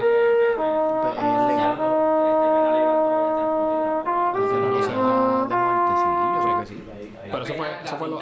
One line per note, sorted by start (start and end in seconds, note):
0.00 0.57 A#4
0.57 1.15 D#4
1.20 1.77 D4
1.77 4.05 D#4
4.05 4.33 F4
4.34 4.91 G4
4.92 5.50 C4
5.50 6.65 F4